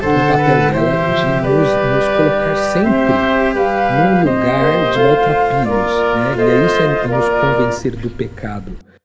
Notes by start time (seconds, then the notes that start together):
0.00 D3 A4 C5 F#5
0.36 B4
0.72 E3 G4 C5 E5
1.06 F3
1.42 G3 B4 D5
2.83 C4 C5 E5
3.54 G3 B4 F5
4.24 C4 C5 D#5
4.58 A#3
4.94 A3 F4 F5
5.64 A#3 A#4 D5
6.35 A3 C5 D#5
7.06 A#3 A#4 D5